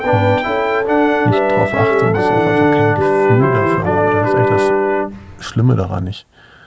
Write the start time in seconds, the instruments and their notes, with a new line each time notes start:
0.00 tuba B3, trombone D4, horn B4, trumpet G5
0.42 tuba C#4, trombone E4, horn A4
0.85 trombone D4, tuba D4, trumpet F#5
1.28 tuba G3, horn B4, trumpet E5
1.70 tuba A3, trombone C#4, horn A4
1.89 tuba G3
2.13 tuba F#3, trombone D4, trumpet F#5
2.32 tuba E3
2.54 tuba D3
2.96 tuba G3, horn G4, trumpet B4
3.38 tuba F#3, trombone E4, trumpet C5
3.61 tuba E3
3.84 tuba F#3, trombone D4, horn A4, trumpet D5
4.24 tuba G3, horn G4, trumpet B4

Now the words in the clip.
und nicht drauf achte und es auch einfach kein Gefühl dafür habe. Das ist eigentlich das Schlimme daran. Ich